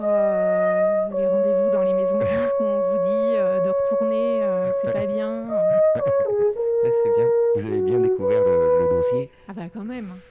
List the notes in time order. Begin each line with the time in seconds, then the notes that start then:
0.00 D#5
1.11 C#5
5.48 D#5
5.99 C#5
6.25 G#4
6.55 A#4
7.68 F#4
8.19 B4